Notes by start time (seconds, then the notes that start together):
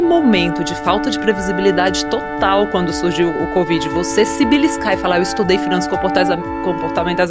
0.00 D4 A4 F#5
3.63 C#4 E4 A5
5.02 G5
5.45 D4 F#5
5.91 G5
6.36 C#4 E4 A5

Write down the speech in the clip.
momento de falta de previsibilidade total, quando surgiu o Covid, você se beliscar e falar: Eu estudei finanças comportamentais